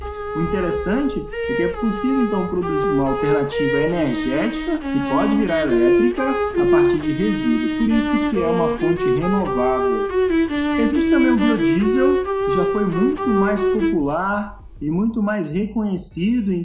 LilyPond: \new Staff \with { instrumentName = "viola" } { \time 4/4 \tempo 4 = 137 gis'2. ais'4 | gis'2 g'4 gis'4 | ais'4 dis'2 cis'4~ | cis'8 dis'8 f'4 gis'4 f'4 |
dis'2 d'4 ais4 | f'8 fis'8 gis'8 g'4. fis'8 e'8 | d'4 e'4 d'8 e'8 fis'4 | g'4. fis'8 g'4 fis'8 e'8 | }